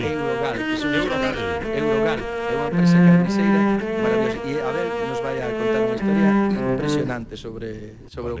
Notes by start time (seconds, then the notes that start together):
0.00 A#3
0.57 D#4
0.80 D4
1.08 C4
1.33 A#3
1.63 A3
2.19 A#3
2.71 F3
3.25 G3
3.80 A3
4.34 A#3
5.42 A3
6.00 G3
6.55 C3
6.79 D3